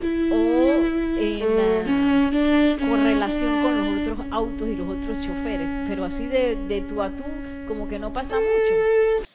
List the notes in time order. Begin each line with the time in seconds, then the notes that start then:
0.02 E4
1.40 A3
1.86 C#4
2.31 D4
2.78 C#4
3.25 D4
4.16 C#4
8.30 A4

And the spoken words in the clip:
o en la correlación con los otros autos y los otros choferes, pero así de, de tú a tú como que no pasa mucho.